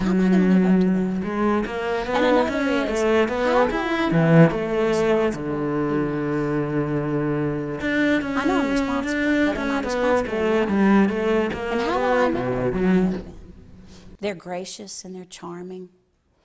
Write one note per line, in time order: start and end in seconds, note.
0.00 1.22 F#3
1.23 1.65 G#3
1.66 2.06 A#3
2.06 2.47 B3
2.48 2.87 C#4
2.87 3.28 A3
3.28 3.69 B3
3.70 4.11 E4
4.11 4.50 E3
4.50 5.33 A3
5.33 7.80 D3
7.80 8.21 D4
8.21 9.03 C#4
9.03 9.55 D4
9.55 9.83 C#4
9.83 10.24 B3
10.26 10.68 A3
10.68 11.09 G3
11.09 11.50 A3
11.53 11.93 A#3
11.93 12.33 B3
12.33 12.72 B2
12.72 13.13 F#3